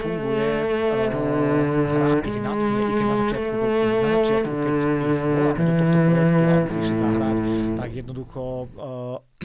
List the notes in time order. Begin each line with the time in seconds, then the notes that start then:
0.00 A3
1.12 D3
2.24 G#3
3.34 A3
4.44 D3
5.57 E3
6.69 A2